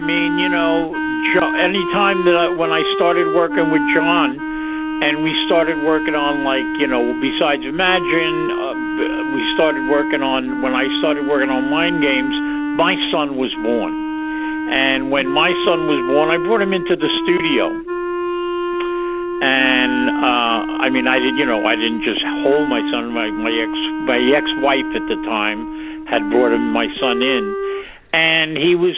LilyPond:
\new Staff \with { instrumentName = "clarinet" } { \time 4/4 \tempo 4 = 69 d'4 dis'4 f'4 g'4 | d'4 dis'2.~ | dis'4 f'4 dis'2 | d'2.~ d'8 dis'8~ |
dis'4. f'2 e'8~ | e'8 f'2 d'4 dis'8~ | dis'4. d'4 dis'4.~ | dis'2 d'4 g'4 | }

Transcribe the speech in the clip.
mean, you know, anytime that I, when I started working with John, and we started working on like you know besides imagine uh, we started working on when i started working on mind games my son was born. And when my son was born i brought him into the studio. And uh i mean i did you know i didn't just hold my son. My my ex my ex wife at the time had brought him my son in. And he was